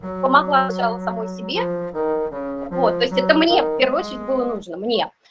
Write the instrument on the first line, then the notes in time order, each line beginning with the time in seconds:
bassoon
0.01 F#3
1.53 F3
1.93 D#3
2.30 C#3
2.70 F3
3.09 F#3
3.47 D#3
3.81 G#3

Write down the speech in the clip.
помогла сначала самой себе, вот, то есть это мне в первую очередь было нужно, мне,